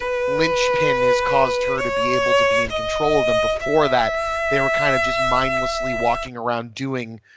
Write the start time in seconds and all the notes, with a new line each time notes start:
0.00 B4
1.77 C#5
2.69 D#5
3.60 E5